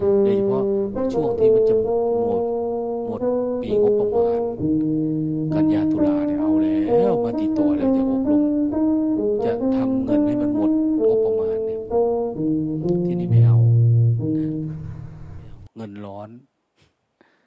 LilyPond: \new Staff \with { instrumentName = "tuba" } { \time 4/4 \tempo 4 = 131 g2 c'8 ais8 a4 | ais2. b4 | gis4 ais4 dis2 | dis'4 d'4 dis'4 ais4 |
dis'8 d'8 c'4 d'4 dis'4 | gis8 ais8 c'4 d'4 dis'4 | a2 ais4 dis4 | f4 ais,2 dis4 | }